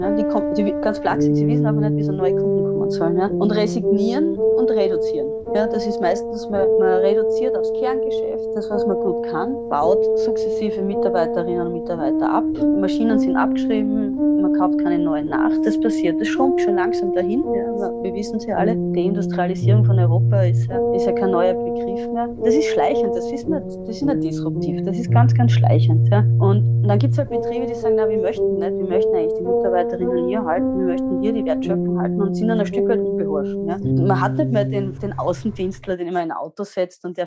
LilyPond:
\new Staff \with { instrumentName = "tuba" } { \time 4/4 \tempo 4 = 55 d'4 d4 g4 f8 g8 | a4 ais4 a2 | ais4 a4 ais4 dis'8 d'8 | c'4 d'4 dis'4 f'4 |
ais4 f4 ais,4 ais4~ | ais8 a8 ais8 fis8 dis8 f8 ais,4~ | ais,4 ais8 a8 g8 a8 ais8 b8 | c'4 f4 g4 c4 | }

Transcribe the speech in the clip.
Ja. Die, die ganz flachsig, sie wissen einfach nicht, wie so neue Kunden kommen sollen. Ja. Und resignieren und reduzieren. Ja, das ist meistens, man, man reduziert aufs Kerngeschäft, das, was man gut kann, baut sukzessive Mitarbeiterinnen und Mitarbeiter ab. Maschinen sind abgeschrieben, man kauft keine neuen nach. Das passiert. Das schrumpft schon langsam dahin. Ja. Wir wissen sie alle, die Industrialisierung von Europa ist ja, ist ja kein neuer Begriff mehr. Das ist schleichend, das ist nicht, das ist nicht disruptiv, das ist ganz, ganz schleichend. Ja. Und dann gibt es halt Betriebe, die sagen, na, wir möchten nicht, wir möchten eigentlich die Mitarbeiterinnen hier halten, wir möchten hier die Wertschöpfung halten und sind dann ein Stück weit unbeholfen. Ja. Man hat nicht mehr den, den Außendienstler, den immer in ein Auto setzt und der